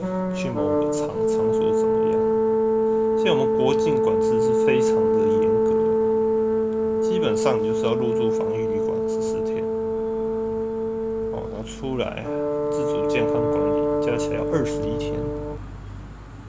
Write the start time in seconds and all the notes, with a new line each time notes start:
0.00 F#3
0.53 D3
1.11 A3
12.22 D3